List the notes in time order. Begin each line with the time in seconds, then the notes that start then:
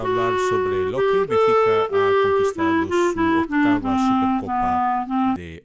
0.01 F#4
0.94 G4
1.27 A4
1.89 G4
2.55 E4
2.87 F4
3.14 E4
3.48 D4
3.80 C4
4.44 B3
5.06 C4